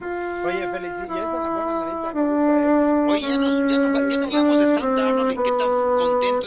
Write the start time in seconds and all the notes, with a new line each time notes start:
0.00 F4
1.08 E4
2.13 D4
3.20 C#4
4.31 D4
4.80 C4
5.35 B3